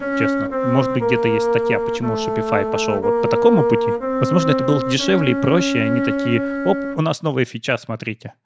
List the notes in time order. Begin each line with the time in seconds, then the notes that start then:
0.00 C#4
0.50 C4
0.99 A#3
2.01 A3
3.00 A#3
4.00 C4
4.97 C#4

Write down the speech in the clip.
честно. Может быть, где-то есть статья, почему Shopify пошел вот по такому пути. Возможно, это было дешевле и проще, и они такие, оп, у нас новая фича, смотрите.